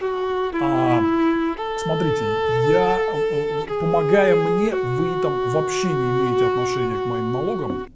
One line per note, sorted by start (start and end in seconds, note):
0.00 0.53 F#4
0.53 1.56 E4
1.56 3.67 A4
3.67 4.71 G#4
4.71 7.87 F#4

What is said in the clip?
А, смотрите, я, э, помогая мне, вы там вообще не имеете отношения к моим налогам.